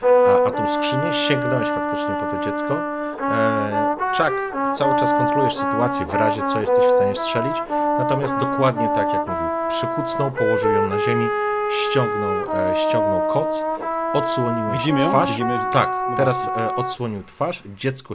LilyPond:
\new Staff \with { instrumentName = "trombone" } { \time 4/4 \tempo 4 = 113 b4 d'2.~ | d'2 cis'4 d'8 fis'8 | g'8 cis'8 d'4. cis'4 d'8 | cis'8 b4 e'4 d'4 cis'8~ |
cis'8 d'4 e'2 b'8 | a'8 gis'2. dis'8~ | dis'2 e'2 | cis'4 fis'2. | }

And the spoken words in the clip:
a, a tą skrzynię. Sięgnąłeś faktycznie po to dziecko. E, Chuck, cały czas kontrolujesz sytuację, w razie co jesteś w stanie strzelić. Natomiast dokładnie tak jak mówił, przykucnął, położył ją na ziemi, ściągnął, e, ściągnął koc, odsłoniłeś Widzimy ją? twarz. Widzimy- Tak, No teraz e, odsłonił twarz, dziecko